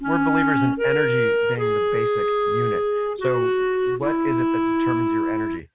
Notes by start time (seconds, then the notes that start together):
0.00 C#4
0.77 A#4
1.57 G#4
3.18 F#4
4.00 E4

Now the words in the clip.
we're believers in energy being the basic unit. So what is it that determines your energy?